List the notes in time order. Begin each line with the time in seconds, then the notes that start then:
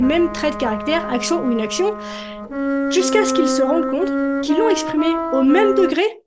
0.00 G#3
2.49 C#4
2.97 C4
3.96 C#4
4.46 D#4
4.96 E4
5.45 C4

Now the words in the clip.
mêmes traits de caractère, action ou inaction, jusqu'à ce qu'ils se rendent compte qu'ils l'ont exprimé au même degré